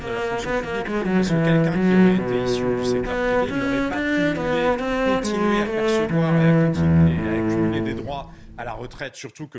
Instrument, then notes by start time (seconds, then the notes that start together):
cello
0.00 A#3
0.44 B3
0.63 A#3
0.87 G#3
1.05 F#3
1.28 E3
1.74 F#3
2.17 B2
3.05 B3
3.49 C#4
3.93 D4
4.36 B3
4.79 C4
5.23 G#3
5.65 A3
6.10 E3
6.75 E2
7.17 A2